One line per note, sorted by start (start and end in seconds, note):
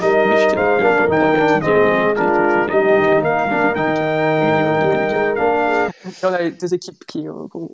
0.00 0.54 G3
0.00 0.80 D#4
0.00 0.55 A#4
0.00 0.55 D#5
0.55 0.80 G#3
0.55 0.82 C5
0.55 1.10 F5
0.80 1.07 A#3
0.80 1.08 D4
0.80 1.61 A#4
1.08 1.62 D#3
1.08 1.35 D#4
1.08 1.61 G5
1.38 1.61 D4
1.61 2.70 G#3
1.61 2.15 C4
1.61 2.15 G#4
1.61 2.14 D#5
2.15 2.67 D4
2.15 2.69 F4
2.15 2.68 A#4
2.67 2.97 G3
2.67 3.48 D#4
2.67 3.24 G4
2.67 3.22 D#5
2.97 3.21 D#3
3.21 3.75 A#3
3.21 5.65 A#4
3.21 3.75 F5
3.48 3.75 D4
3.75 4.82 D#3
3.75 5.37 D#4
3.75 5.35 G5
4.82 5.09 G3
5.10 5.37 G#3
5.35 5.89 A#3
5.35 5.89 D4
5.35 5.89 F5
5.66 5.89 G#4